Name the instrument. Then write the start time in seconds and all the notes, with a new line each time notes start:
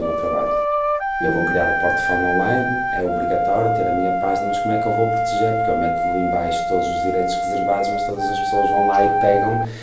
flute
0.00 D5
0.99 G5
3.04 F5
8.15 G5